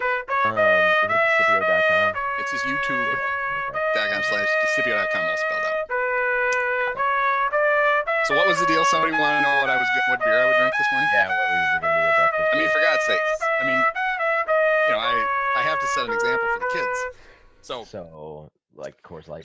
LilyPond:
\new Staff \with { instrumentName = "trumpet" } { \time 4/4 \tempo 4 = 112 b'8 cis''8 dis''4 e''4 dis''4 | cis''2. dis''4~ | dis''2. b'4~ | b'4 cis''4 d''4 e''8 d''8 |
cis''4 gis''4 fis''4 dis''4 | gis''4 fis''4 e''4 dis''4~ | dis''4 e''4 fis''8 e''8 dis''4 | cis''2 ais'4 b'4 | }